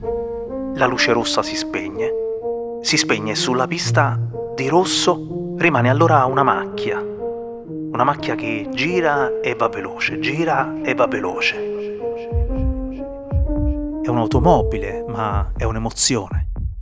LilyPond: \new Staff \with { instrumentName = "tuba" } { \time 4/4 \tempo 4 = 125 ais4 c'4 d'4 dis'4 | a4 ais4 dis4 f4 | ais,4 ais4 dis4 f4 | ais,4 g4 gis4 ais4 |
dis4 dis'8 d'8 c'8 ais8 a4 | ais4 dis4 dis'8 d'8 c'8 ais8 | gis4 ais4 c'4 cis'4 | d'4 dis'4 a4 ais4 | }